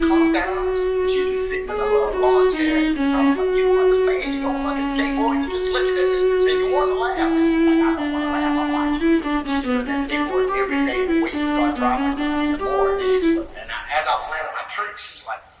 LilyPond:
\new Staff \with { instrumentName = "viola" } { \time 4/4 \tempo 4 = 143 e'4 fis'2. | gis'4 fis'4 dis'4 cis'4 | fis'2 cis'2~ | cis'4 fis'2.~ |
fis'4 e'2 d'4~ | d'4. e'8 d'8 cis'8 b8 cis'8 | d'8 fis'8 g'8 cis'8 fis'8 e'8 d'4 | b8 cis'8 d'4 g'4 fis'8 e'8 | }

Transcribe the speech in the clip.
calm down. And she was just sitting in a little lawn chair. And I was like, you don't understand. You don't fucking skateboard. You just looking at me and you want to laugh. And she was like, I don't want to laugh. I'm watching. And she stood in that skateboard every day and weight start dropping and more. And then she like, and I, as I was landing my tricks, she's like,